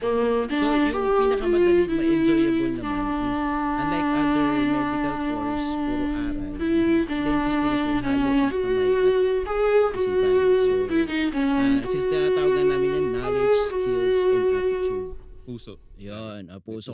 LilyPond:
\new Staff \with { instrumentName = "viola" } { \time 4/4 \tempo 4 = 127 ais4 d'4 g'4 f'4 | e'2 d'2~ | d'1~ | d'2 e'4 d'4~ |
d'4 cis'4 fis'2 | gis'4 fis'2 e'8 dis'8 | cis'4 fis'2. | gis'4 fis'2. | }